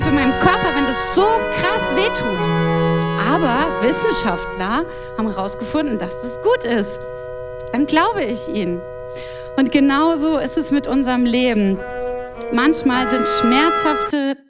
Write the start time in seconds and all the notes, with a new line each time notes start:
0.00 F#3 F#4 A#4 C#5
1.16 G#3 D#4 B4
1.77 F#3
2.36 E3 G#4 C#5
3.51 F#3 F#4 A#4
4.70 B2 B4 D#5
11.77 B3
12.35 A#3
12.92 G#3 G#4 E5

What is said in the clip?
für meinen Körper, wenn das so krass weh tut. Aber Wissenschaftler haben herausgefunden, dass das gut ist. Dann glaube ich ihnen. Und genauso ist es mit unserem Leben. Manchmal sind schmerzhafte